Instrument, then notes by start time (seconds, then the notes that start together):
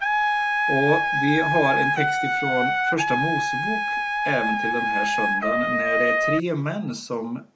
trumpet
0.00 G#5
1.96 F#5
2.97 G#5
5.41 D#5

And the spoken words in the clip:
Och vi har en text ifrån Första Mosebok även till den här söndagen när det är tre män som